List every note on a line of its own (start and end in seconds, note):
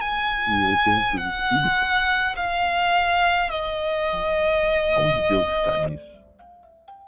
0.00 1.18 G#5
1.18 2.35 F#5
2.36 3.50 F5
3.50 5.85 D#5